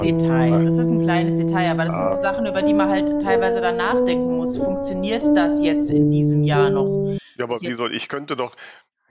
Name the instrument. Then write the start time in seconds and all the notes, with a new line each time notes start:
tuba
0.00 E3
1.95 C#4
2.59 D4
3.26 A#3
3.89 B3
4.58 C#4
5.21 D4
5.88 D3
6.52 G3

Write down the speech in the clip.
ein Detail. Das ist ein kleines Detail, aber das ja. sind so Sachen, über die man halt teilweise dann nachdenken muss. Funktioniert das jetzt in diesem Jahr noch? Ja, aber wie soll ich könnte doch,